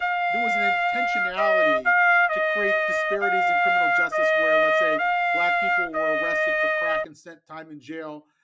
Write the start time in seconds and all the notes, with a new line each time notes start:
0.00 F5
1.36 D#5
1.85 F5
2.29 D#5
3.20 F5
4.11 D#5
4.98 F5
5.93 D#5